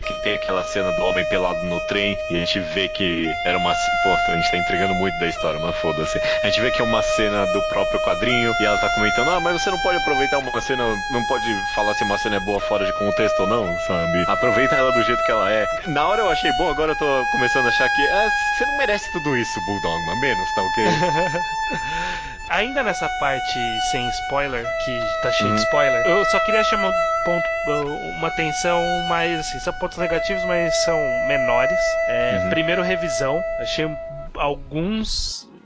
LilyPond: \new Staff \with { instrumentName = "violin" } { \time 4/4 \tempo 4 = 56 dis''2. f''4~ | f''4 dis''2~ dis''8. f''16~ | f''8. g''4 gis''2 dis''16~ | dis''8. e''2 fis''4 gis''16~ |
gis''4.~ gis''16 a''2~ a''16~ | a''4 fis''2 e''4~ | e''2 fis''2 | e''1 | }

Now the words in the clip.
Que tem aquela cena do homem pelado no trem e a gente vê que era uma. Pô, a gente tá entregando muito da história, mas foda-se. A gente vê que é uma cena do próprio quadrinho e ela tá comentando: ah, mas você não pode aproveitar uma cena, não pode falar se uma cena é boa fora de contexto ou não, sabe? Aproveita ela do jeito que ela é. Na hora eu achei bom, agora eu tô começando a achar que é, você não merece tudo isso, Bulldogma, menos, tá ok? ainda nessa parte sem spoiler, que tá cheio Uhum. de spoiler, eu só queria chamar ponto, uh, uma atenção mais assim, são pontos negativos, mas são menores. É, Uhum. Primeiro, revisão. Achei alguns.